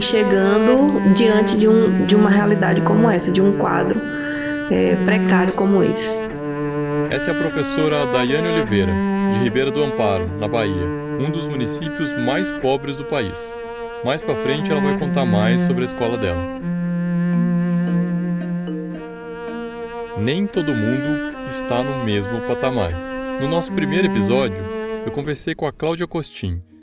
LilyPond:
\new Staff \with { instrumentName = "cello" } { \time 4/4 \tempo 4 = 76 b8 a8 g4 fis4 e4 | d4 d'4 fis4 a4 | d4 d'8 cis'8 b8 a8 g4 | a4 d2 d'4 |
ais2 a8 g8 f4 | c'4 f2. | ais2 d'4 c'4 | b4 c'4 g4 a4 | }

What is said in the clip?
chegando diante de, um, de uma realidade como essa, de um quadro é, precário como esse. Essa é a professora Daiane Oliveira de Ribeira do Amparo, na Bahia, um dos municípios mais pobres do país. Mais para frente ela vai contar mais sobre a escola dela. Nem todo mundo está no mesmo patamar. No nosso primeiro episódio, eu conversei com a Cláudia Costin,